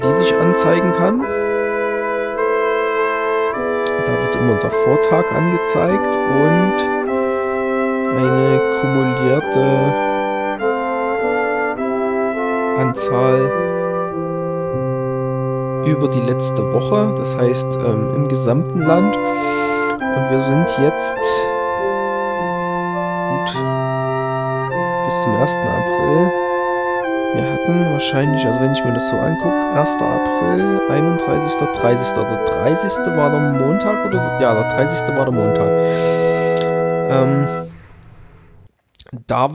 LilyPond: <<
  \new Staff \with { instrumentName = "trumpet" } { \time 4/4 \tempo 4 = 51 a'4 b'4 c''4 d''4 | c''4 d''4 e''4 fis''4 | g''4 f''4 e''4 d''4 | e''1 |
f''4 g''4 a''2 | ais''4 a''2 g''4 | a''2 g''2 | fis''8 e''8 fis''4 e''2 | }
  \new Staff \with { instrumentName = "horn" } { \time 4/4 e'4 b'4. a'8 gis'4 | a'4 g'2 a'4 | b'4 a'4 g'8 a'8 b'4 | c''1 |
b'8 a'8 c''2~ c''8 d''8 | e''4 c''2. | e''4 d''8 c''8 b'2~ | b'4. a'8 gis'2 | }
  \new Staff \with { instrumentName = "trombone" } { \time 4/4 c'4 e'2.~ | e'4 d'4 c'2 | d'4 c'8 d'8 e'8 f'8 g'4~ | g'1 |
f'4 e'4 f'2 | g'4 f'2 g'4~ | g'4 fis'4 g'8 fis'8 e'4~ | e'4 dis'4 b2 | }
  \new Staff \with { instrumentName = "tuba" } { \time 4/4 a4 gis4 a4 b4 | a4 b4 c'4 a4 | g4 a8 b8 c'4 g8 f8 | e8 c2.~ c8 |
d'4 c'8 ais8 a8 g8 f4 | c4 f4 f'4 e'4 | c'4 d'4 e'4 g8 a8 | b4 b,4 e2 | }
>>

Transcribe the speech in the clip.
die sich anzeigen kann. Da wird immer der Vortag angezeigt und eine kumulierte Anzahl über die letzte Woche, das heißt ähm, im gesamten Land. Und wir sind jetzt gut bis zum 1. April. Wir hatten wahrscheinlich, also wenn ich mir das so angucke, 1. April, 31., 30. Der 30. war der Montag oder ja, der 30. war der Montag. Ähm, da